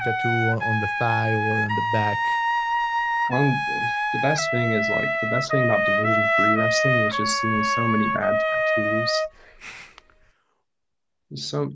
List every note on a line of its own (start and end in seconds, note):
0.00 0.55 F#5
0.59 1.68 G#5
1.68 3.31 A#5
3.31 4.37 G#5
4.37 5.46 E5
5.49 6.04 D#5
6.04 6.56 E5
6.56 7.10 D#5
7.11 8.20 C#5
8.21 9.30 D#5